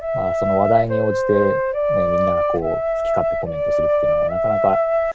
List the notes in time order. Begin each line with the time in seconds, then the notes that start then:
0.00 E5
0.89 C5
1.73 D5
2.60 E5
3.45 D5
4.28 E5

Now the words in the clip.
まあ、その話題に応じて、ね、みんながこう、好き勝手コメントするっていうのは、なかなか